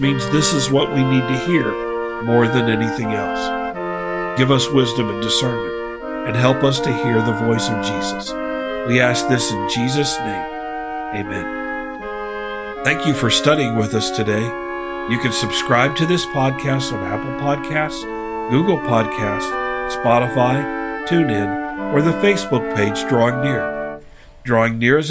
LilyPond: <<
  \new Staff \with { instrumentName = "flute" } { \time 4/4 \tempo 4 = 80 d''4 f''4 d''4 g''4 | f''4 dis''4 d''2 | dis''4 f''2 dis''4 | f''8 ais''8 g''4 fis''4 gis''4~ |
gis''4 f''8 dis''8 f''8 fis''8 gis''4~ | gis''1 | a''2 g''2 | fis''4 e''2 d''4 | }
  \new Staff \with { instrumentName = "oboe" } { \time 4/4 ais'4 c''4. ais'4. | c''4 a'4 ais'2~ | ais'8 a'8 ais'4 b'4 c''4 | ais'2. gis'4 |
c''4 cis''8 c''8 cis''2~ | cis''1~ | cis''4 d''2 a'4~ | a'4 b'4 a'8 g'8 fis'4 | }
  \new Staff \with { instrumentName = "clarinet" } { \time 4/4 g'4 f'2 dis'8 d'8 | c'4 f'2. | dis'4 d'2 dis'8 gis'8 | f'4 dis'2. |
gis'2~ gis'8 fis'8 f'4~ | f'2 e'2~ | e'4 fis'2 e'4 | d'2 cis'4 a4 | }
  \new Staff \with { instrumentName = "bassoon" } { \time 4/4 g4 a4 ais4 dis4 | a4 f4 ais2 | c'4 ais8 gis8 g4 c'4 | d'4 dis'2 c'4 |
gis4 cis'2 cis4~ | cis2 cis'2 | a4 d'8 cis'8 b4 cis'4 | d'4 g4 a4 d4 | }
>>